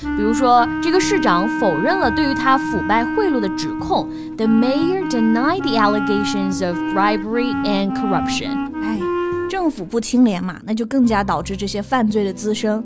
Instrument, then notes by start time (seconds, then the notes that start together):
clarinet
0.00 D4
0.52 D#4
4.38 C#4
4.97 D#4
5.55 C#4
6.67 D#4
7.30 C#4
7.83 C4
8.40 C#4
8.69 D#4
8.96 F4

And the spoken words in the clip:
比如说，这个市长否认了对于他腐败贿赂的指控，the mayor denied the allegations of bribery and corruption。哎。政府不清廉嘛，那就更加导致这些犯罪的滋生。